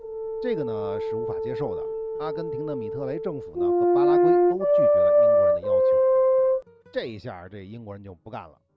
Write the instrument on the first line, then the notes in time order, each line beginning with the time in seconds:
horn
0.00 A4
3.55 F4
4.59 D5
5.62 C5